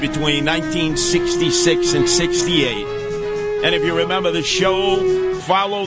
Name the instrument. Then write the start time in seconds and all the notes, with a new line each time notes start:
viola
0.00 D#4
0.90 F4
2.69 G#4
4.50 F#4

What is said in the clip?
between 1966 and 68. And if you remember the show, follow